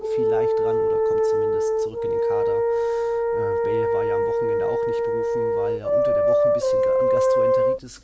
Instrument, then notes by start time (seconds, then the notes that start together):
horn
0.00 A4
1.93 A#4
5.83 D5
6.61 C5